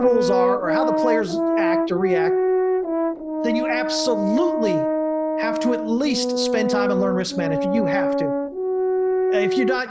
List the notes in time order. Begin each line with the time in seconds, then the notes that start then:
0.00 B3
0.62 D#4
1.28 E4
1.89 F#4
2.83 E4
3.18 D#4
6.03 B3
7.28 C#4
8.51 F#4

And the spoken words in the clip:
rules are or how the players act or react, then you absolutely have to at least spend time and learn risk management. You have to. If you're not,